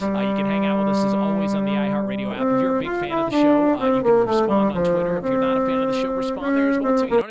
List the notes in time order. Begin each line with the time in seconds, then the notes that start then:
0.00 G3
2.36 C4
2.83 F4
3.09 E4
3.30 D4
3.79 C4
4.03 A#3
4.25 A3
4.48 G3
4.74 F3
5.21 C4
6.39 C#4
6.82 C4
7.10 A#3